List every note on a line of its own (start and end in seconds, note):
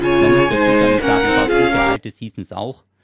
0.00 0.49 C#3
0.00 0.49 F4
0.00 0.52 C#5
0.00 1.00 G#5
0.49 0.98 G#3
0.49 0.99 D#4
0.49 1.00 C5
1.00 1.24 A#3
1.00 1.24 C#4
1.00 1.47 A#4
1.00 1.49 F#5
1.24 1.50 C4
1.24 1.46 D#4
1.46 1.96 C#4
1.46 1.71 F4
1.46 1.72 G#4
1.46 1.96 F5
1.72 1.96 G4
1.72 1.96 A#4